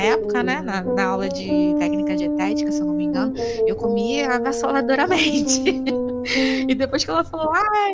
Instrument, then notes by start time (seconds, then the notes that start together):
tuba
0.00 A3
0.21 G#3
0.40 F#3
0.85 B3
1.22 C#4
1.48 D4
3.12 C4
3.38 A#3
3.55 A3
3.80 A#3
5.08 D#4
5.25 D4
5.44 C4
5.87 B3
6.34 C4